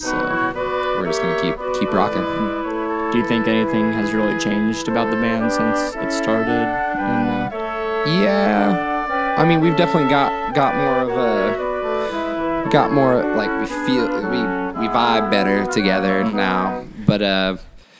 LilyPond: <<
  \new Staff \with { instrumentName = "flute" } { \time 4/4 \tempo 4 = 114 b'8 cis''8 d''4 e''4 d''4~ | d''4 cis''4 b'2~ | b'4~ b'16 c''4 d''4 e''8.~ | e''16 fis''4 g''8 fis''8 e''4.~ e''16~ |
e''16 fis''4 g''4 a''4.~ a''16 | g''4 fis''8 e''8 d''4 e''4 | cis''4 a'4 b'4 a'4 | gis'4 fis'4 cis''4 b'4 | }
  \new Staff \with { instrumentName = "oboe" } { \time 4/4 fis'4 b'4 cis''4 b'4~ | b'4. a'4. gis'4~ | gis'4~ gis'16 a'4 g'4 a'8.~ | a'4~ a'16 b'4 cis''4.~ cis''16~ |
cis''16 d''2 e''4.~ e''16 | d''4 cis''4 b'2 | a'8 gis'8 fis'4 gis'8 f'8 fis'4 | e'4. dis'16 f'16 fis'8 e'8 dis'4 | }
  \new Staff \with { instrumentName = "clarinet" } { \time 4/4 dis'8 e'8 fis'4 g'4 fis'4 | e'1~ | e'2~ e'16 d'4 e'8.~ | e'16 d'2 a'4.~ a'16~ |
a'4~ a'16 b'4 a'4.~ a'16 | b'4 fis'2 e'4~ | e'4 fis'8 e'8 d'4 cis'4 | b2 ais4 b4 | }
  \new Staff \with { instrumentName = "bassoon" } { \time 4/4 b,4 b4 ais4 b8 a8 | gis4 a4 e2~ | e4~ e16 a4 b4 cis'8.~ | cis'16 d'4 g4 a4.~ a16~ |
a16 d'4 cis'8 b8 cis'4.~ cis'16 | b4 ais4 b8 a8 gis8 e8 | a4 d'8 cis'8 b4 fis4 | gis8 a8 b4 fis4 b,4 | }
>>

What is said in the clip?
So we're just gonna keep keep rocking. Do you think anything has really changed about the band since it started and now? Yeah, I mean we've definitely got got more of a we got more like we feel we we vibe better together now. But uh,